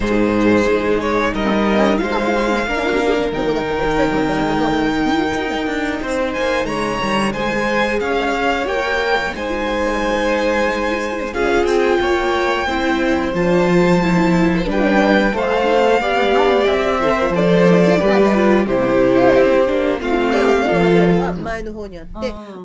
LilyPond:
<<
  \new Staff \with { instrumentName = "violin" } { \time 4/4 \tempo 4 = 90 c''4. cis''8 dis''4 f''4~ | f''4 g''2.~ | g''4. gis''8 ais''4 gis''4 | f''4 g''4 gis''2~ |
gis''4 f''8 g''2~ g''8 | a''2 g''4 f''4~ | f''4 e''4 d''2 | c''2 f''2 | }
  \new Staff \with { instrumentName = "violin" } { \time 4/4 gis'2 ais'4 c''4 | ais'1~ | ais'4 c''4 cis''4 c''4 | cis''2 c''2~ |
c''4 gis'4 cis''4 c''4~ | c''2 b'4 c''4 | d''4. c''4. b'4 | g'2 f'8 g'8 a'4 | }
  \new Staff \with { instrumentName = "viola" } { \time 4/4 dis'1 | d'4 dis'2.~ | dis'2. gis'4~ | gis'4 ais'4 dis'2~ |
dis'4 f'2 e'4 | f'4 e'4 d'4 a'4 | g'4. a'16 ais'16 a'4 g'8 f'8 | e'4. d'8 c'4 f'4 | }
  \new Staff \with { instrumentName = "cello" } { \time 4/4 gis,4 gis4 g4 gis4 | ais4 dis2. | dis'8 d'8 c'8 ais8 gis8 g8 gis4 | cis'4 ais4 gis2~ |
gis4 cis'8 c'8 ais4 c'4 | f2 g4 a4 | b4 c'4 f4 g4 | c4 c'8 ais8 a4 f4 | }
>>